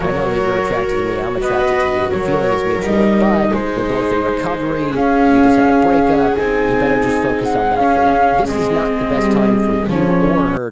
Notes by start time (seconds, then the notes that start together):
0.00 F#3 F#4 A#4 C#5
1.40 B3 B4 D#5
2.09 F#3 A#4 C#5
2.81 G3 D#4 D#5
3.53 G#3 G#4 C5
4.94 C#4 F5
6.16 F#5
6.35 C4 D#4 G#5
7.43 F#5
7.75 C#4 F5
8.47 G#3 C4 D#5
9.16 G3
9.87 F3 C#4 C#5